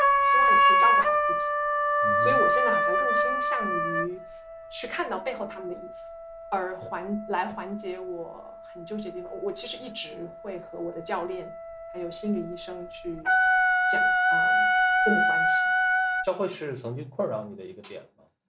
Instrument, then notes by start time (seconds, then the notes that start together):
trumpet
0.00 C#5
1.03 D5
4.08 E5
13.25 F#5